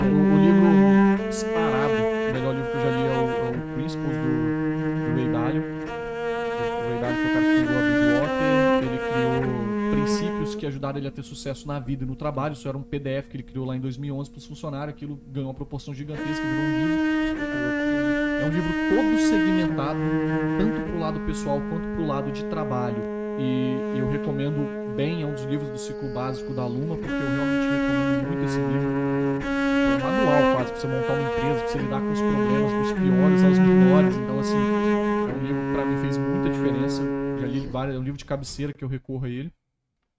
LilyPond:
\new Staff \with { instrumentName = "cello" } { \time 4/4 \tempo 4 = 51 g4 a4 ais4 dis4~ | dis4 ais4 dis'8 d'8 c'8 ais8 | gis4 ais2.~ | ais4.~ ais16 dis'4 d'4 dis'16~ |
dis'8. dis4 gis2~ gis16~ | gis2. cis'4 | cis4 cis'8 c'8 ais4 gis4 | fis4 gis4 cis2 | }